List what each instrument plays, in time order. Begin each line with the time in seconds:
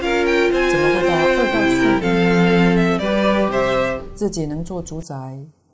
0.00 cello C#4, viola F4, violin A#4 F5
0.25 violin G5
0.51 cello C4, violin C5 G#5
0.74 cello A#3
1.02 cello C4, violin G5
1.50 cello C3, viola E4
1.78 violin A#4
2.00 cello F3, viola C4, violin A4 F5
2.76 violin E5
2.98 cello G3, viola G4, violin B4 D5
3.48 cello C3, violin C5 E5